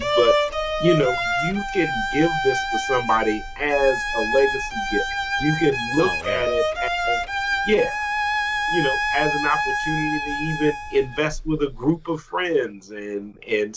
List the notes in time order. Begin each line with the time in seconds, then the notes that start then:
0.00 D5
0.52 D#5
1.02 F5
1.54 G5
3.68 G#5
4.70 G5
5.71 G#5
6.24 D#5
6.75 F5
7.27 G5
7.76 G#5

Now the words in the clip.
But you know you can give this to somebody as a legacy gift. You can look Oh, yeah. at it as yeah, you know, as an opportunity to even invest with a group of friends and and